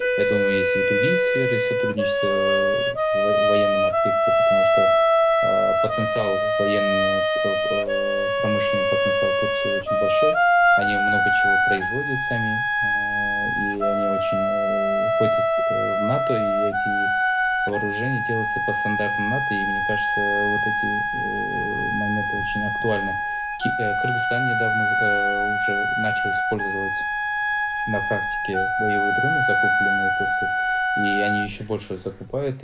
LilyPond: \new Staff \with { instrumentName = "clarinet" } { \time 4/4 \tempo 4 = 61 b'2 cis''4 dis''4 | e''2 dis''2 | cis''2 dis''8 f''8 fis''4 | gis''2 e''2~ |
e''4 fis''4 gis''2~ | gis''1 | fis''2. gis''4~ | gis''4 fis''2. | }